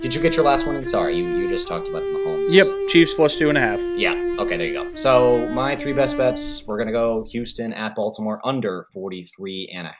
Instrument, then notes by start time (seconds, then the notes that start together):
viola
0.00 E4
0.83 F4
1.64 G4
3.32 F4
4.93 D#4
5.76 D4